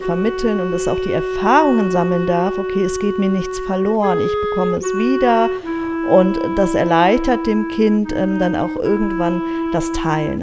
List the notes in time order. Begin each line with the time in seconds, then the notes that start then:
0.00 F#4
4.00 G#4
4.80 F#4
5.62 E4
8.01 D#4
8.81 E4